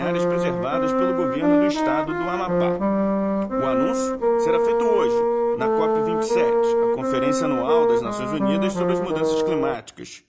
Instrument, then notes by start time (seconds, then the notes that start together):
bassoon
0.00 F3
0.69 C4
1.40 D4
1.74 D#4
2.07 F4
2.46 F3
2.78 G3
3.48 C4
4.20 A#3
5.58 A3
6.27 A#3
7.00 C4
7.66 A#3
8.04 G#3
8.38 G3
8.73 F3
9.07 D#3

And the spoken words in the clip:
áreas preservadas pelo governo do estado do Amapá. O anúncio será feito hoje, na COP27, a Conferência Anual das Nações Unidas sobre as Mudanças Climáticas,